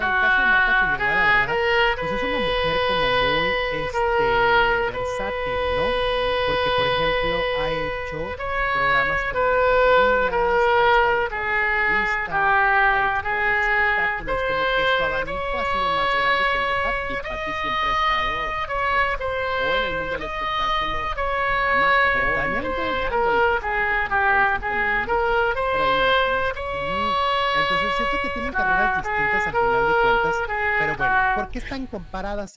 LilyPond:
\new Staff \with { instrumentName = "oboe" } { \time 4/4 \tempo 4 = 61 fis'4 gis'8 ais'8 b'2 | ais'4 b'2.~ | b'8 cis''4 b'4 ais'4 gis'8~ | gis'8 g'4 gis'4 c''4 cis''8~ |
cis''4. dis''4. cis''8 c''8~ | c''8 dis''4 cis''4. c''8 ais'8 | gis'8 g'8 gis'8 ais'8 c''4 cis''4~ | cis''4 fis'8 gis'8 ais'4 gis'8 fis'8 | }